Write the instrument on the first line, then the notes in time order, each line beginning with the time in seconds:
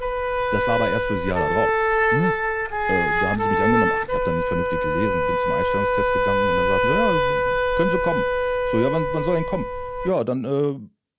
oboe
0.00 B4
1.34 A4
2.70 G#4
3.37 A4
4.08 B4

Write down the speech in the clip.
Das war aber erst fürs Jahr da drauf. Mhm. Äh, da haben sie mich angenommen. Ach, ich habe dann nicht vernünftig gelesen, bin zum Einstellungstest gegangen und dann sagten sie, ja, können Sie kommen. So, ja, wann, wann soll ich denn kommen? Ja, dann äh,